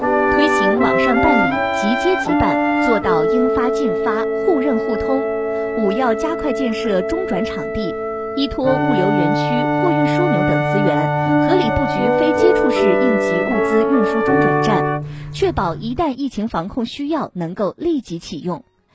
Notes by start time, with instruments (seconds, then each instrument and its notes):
0.00 tuba B3, trombone D4, horn G4, trumpet D5
0.77 trombone C4, tuba C4, trumpet E5
1.13 trombone D4, trumpet F5
1.48 tuba C#4, trombone E4, horn A4, trumpet G5
2.26 tuba D4, trombone D4, trumpet F5
3.01 tuba A3, trombone C#4, trumpet E5
8.62 tuba D3, trombone D4, trumpet F#5
11.25 tuba D4
11.65 tuba C#4
11.97 tuba B3, horn B4
12.37 tuba A3
12.74 tuba G3, trumpet E5
13.51 tuba A3, trombone C#4, horn A4
13.91 trumpet D5
14.26 tuba D3, trombone F#4